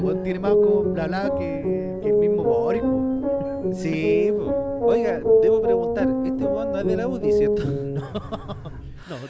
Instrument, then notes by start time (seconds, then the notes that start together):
tuba
0.00 F#3
0.44 G#3
0.82 F#3
1.22 C#4
1.63 F#3
2.02 G#3
2.43 A#3
2.81 C4
3.22 C#4
3.61 F#3
4.01 G#3
4.45 C#4
4.81 A#3
5.24 A3
5.63 A#3
5.99 C4
6.40 C#4
6.83 F#3
7.21 G#3
7.63 C#3